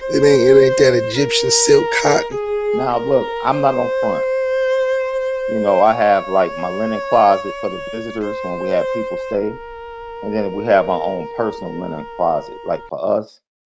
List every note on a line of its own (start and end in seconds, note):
0.00 1.13 C5
1.13 2.30 A#4
2.30 2.89 G#4
2.93 3.50 A#4
3.50 5.84 C5
5.84 8.20 C#5
8.21 9.36 C5
9.36 12.89 A#4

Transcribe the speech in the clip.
It ain't it ain't that Egyptian silk cotton. Now, look, I'm not gonna front. You know, I have like my linen closet for the visitors when we have people stay, and then we have our own personal linen closet. Like for us,